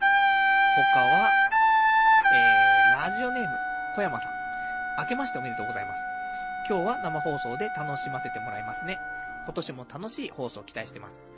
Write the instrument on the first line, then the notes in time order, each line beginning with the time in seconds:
trumpet
0.00 G5
1.51 A5
2.24 G5
2.97 F#5